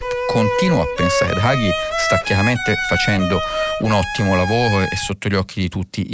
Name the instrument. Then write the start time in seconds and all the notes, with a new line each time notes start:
violin
0.01 B4
0.96 C#5
1.27 D#5
1.91 E5
2.24 G#5
2.54 F#5
3.18 D#5
3.85 G#5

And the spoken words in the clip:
continuo a pensare, Draghi sta chiaramente facendo un ottimo lavoro e sotto gli occhi di tutti.